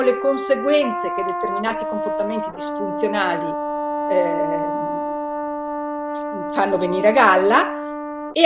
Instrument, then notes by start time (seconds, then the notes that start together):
trombone
0.00 G4
0.81 F4
1.69 D#4
2.54 D4